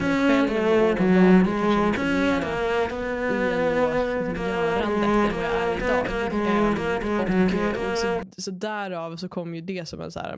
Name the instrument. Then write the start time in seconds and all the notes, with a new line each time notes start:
cello
0.00 C#4
0.48 A3
0.98 F#3
1.45 G#3
1.96 C#4
2.42 A#3
2.90 B3
4.35 A#3
4.83 G#3
5.30 A#3
5.80 B3
6.06 A#3
6.30 G#3
6.76 A#3
7.02 G#3
7.28 F#3
7.52 G#3
7.75 A#3